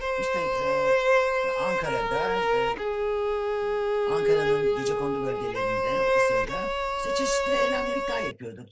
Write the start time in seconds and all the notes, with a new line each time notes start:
0.00 C5
1.83 A#4
2.77 G#4
5.54 C5
6.48 C#5